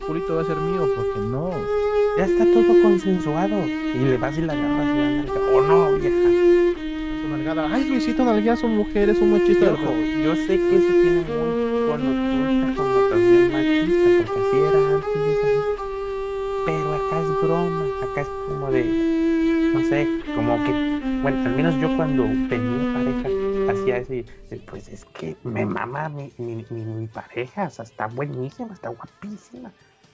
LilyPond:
\new Staff \with { instrumentName = "viola" } { \time 4/4 \tempo 4 = 80 g'2 gis'4 f'4 | dis'2 d'4 g'4 | f'4 dis'2. | f'4 dis'4 f'4 ais4 |
c'4 g'8 f'8 dis'8 f'8 g'4 | gis'4 g'2.~ | g'4 e'2 d'4 | c'2 b4 g4 | }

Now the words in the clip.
culito va a ser mío, porque no. Ya está todo consensuado. Y le vas y le agarras la nalga. O no, vieja. A su nalgada. Ay, Luisito nalguea a su mujer, es un machista. Yo, yo sé que eso tiene muy mucha connotación machista, porque así era antes esa gente. Pero acá es broma, acá es como de, no sé, como que, bueno, al menos yo cuando tenía pareja hacía eso y, pues es que me mama mi, mi, mi, pareja, o sea, está buenísima, está guapísima.